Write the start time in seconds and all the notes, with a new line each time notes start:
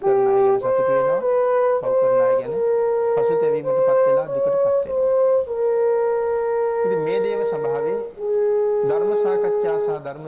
0.01 G4
0.61 C5
1.21 B4
1.83 C5
2.44 A#4
3.63 C5
4.25 C#5
4.86 C5
5.46 A#4
8.17 G#4